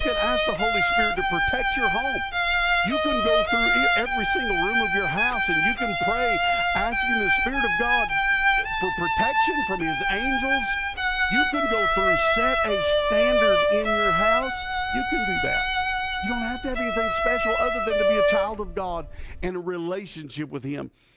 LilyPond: \new Staff \with { instrumentName = "violin" } { \time 4/4 \tempo 4 = 104 dis''4 f''4 g''2 | f''4 dis''4 f''4 g''4~ | g''4 gis''16 g''8. f''2 | g''4 gis''4 g''4 a''4~ |
a''4 g''2 fis''4 | e''2 d''2 | e''4 fis''2.~ | fis''4 e''2 d''4 | }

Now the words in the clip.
can ask the Holy Spirit to protect your home. You can go through every single room of your house and you can pray asking the Spirit of God for protection from His angels. You can go through, set a standard in your house. You can do that. You don't have to have anything special other than to be a child of God and a relationship with Him.